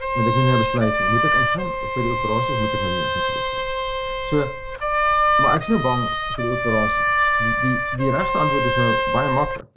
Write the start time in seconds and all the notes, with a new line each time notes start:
0.00 C5
0.80 D5
1.57 C5
4.80 D5
5.59 D#5
6.37 D5
7.98 C5